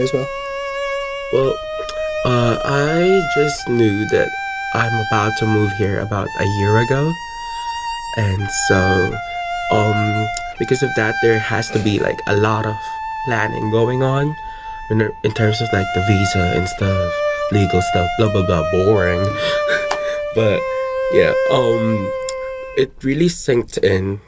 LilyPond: \new Staff \with { instrumentName = "violin" } { \time 4/4 \tempo 4 = 84 cis''2 dis''2 | f''4 g''2.~ | g''8. a''4 ais''2 g''16~ | g''8. f''2 g''4~ g''16~ |
g''8. a''2.~ a''16~ | a''4. f''2 d''8~ | d''8 f''4 dis''4 d''4.~ | d''8 c''2.~ c''8 | }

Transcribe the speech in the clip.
as well? Well, uh, I just knew that I'm about to move here about a year ago. And so, um, because of that, there has to be like a lot of planning going on in, in terms of like the visa and stuff, legal stuff, blah, blah, blah, boring. but yeah, um, it really synced in